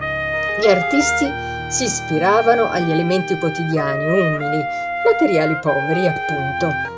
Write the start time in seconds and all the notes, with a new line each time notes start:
0.00 D#5
0.62 F5
1.24 G5
3.76 D#5
4.39 F5
5.66 G5